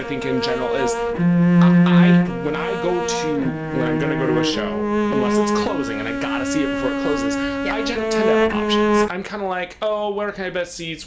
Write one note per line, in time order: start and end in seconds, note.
0.00 1.13 A#3
1.17 2.25 F3
2.25 3.39 A#3
3.44 4.53 D#3
4.53 5.67 G#3
5.67 7.93 C#4
7.93 8.50 A3
8.51 9.08 G#3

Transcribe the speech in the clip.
I think in general is. I, I when I go to when I'm going to go to a show, mm-hmm. unless it's closing and I gotta see it before it closes, Yeah. I gen- tend to have options. I'm kind of like, oh, where can I best seats?